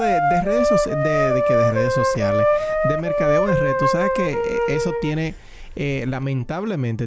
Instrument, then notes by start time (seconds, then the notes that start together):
flute
0.00 F5
0.44 D5
0.88 D#5
1.30 D5
1.74 C5
2.18 D5
2.57 D#5
3.04 D5
3.46 C5
4.31 A#4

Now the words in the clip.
de, de redes sociales, de, de que de redes sociales, de mercadeo en red, tú sabes que eh, eso tiene, eh, lamentablemente,